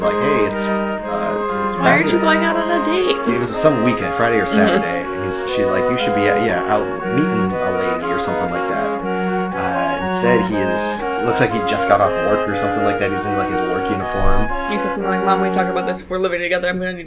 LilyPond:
<<
  \new Staff \with { instrumentName = "flute" } { \time 4/4 \tempo 4 = 120 c''4 dis''4 c''4. cis''8 | dis''4 c''4 cis''4 dis''4 | f''2 cis''4 dis''4 | f''4 cis''2 dis''4 |
f''2 fis''4 gis''4 | ais''4 gis''4 fis''4 f''4 | dis''4 f''4 fis''2 | gis''2 fis''2 | }
  \new Staff \with { instrumentName = "clarinet" } { \time 4/4 gis'4 ais'4 gis'2 | ais'4 gis'4. g'8 gis'4~ | gis'2 fis'2 | gis'4 fis'4 ais'4 b'8 ais'8 |
gis'4 fis'8 gis'8 ais'4 b'8 cis''8~ | cis''4 c''4 ais'4 gis'8 ais'8 | c''4 b'8 ais'4 b'8 ais'4 | dis''4 cis''8 b'8 ais'2 | }
  \new Staff \with { instrumentName = "trombone" } { \time 4/4 dis'2. f'4 | dis'2 cis'4 dis'4 | cis'2. b4~ | b4 cis'4 fis'2 |
f'8 dis'8 cis'4. fis'4 f'8 | fis'8 f'8 dis'4 cis'8 dis'8 f'8. fis'16 | gis'2 fis'2~ | fis'4 f'4 cis'2 | }
  \new Staff \with { instrumentName = "cello" } { \time 4/4 gis4 g4 gis4 g8 f8 | g4 gis4 ais4 c'4 | cis'2 ais4 b4 | gis4 ais4 fis4 b4 |
cis'8 b8 ais8 gis8 fis4 cis'4 | fis4 gis4 ais8 c'8 cis'4 | c'4 d'4 dis'4. cis'8 | b4 cis'4 fis2 | }
>>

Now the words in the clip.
like hey it's uh Why aren't you or- going out on a date? it was some weekend friday Mm-hmm. or saturday and he's she's like you should be yeah out meeting a lady or something like that uh, instead, he is. It looks like he just got off work or something like that. He's in like his work uniform. He says something like, "Mom, we talked about this. We're living together. I'm gonna need